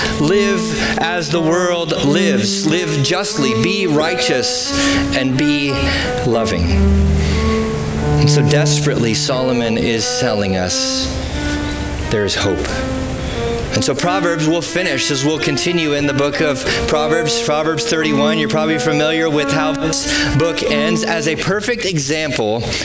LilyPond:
\new Staff \with { instrumentName = "double bass" } { \time 4/4 \tempo 4 = 90 a2 fis4 g4 | gis4 a4 b4 cis'4 | d'8 cis'8 b8 a8 g4 a4 | d2 ais4 b4 |
c'4 d'4 dis'8 d'8 c'4 | ais8 c'8 d'4 e'4 f'8 e'8 | d'8 c'8 ais2 a4 | b4 cis'4 d'4 a4 | }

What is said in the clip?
live as the world lives. Live justly. Be righteous and be loving. And so desperately, Solomon is telling us there is hope. And so Proverbs will finish as we'll continue in the book of Proverbs, Proverbs 31. You're probably familiar with how this book ends as a perfect example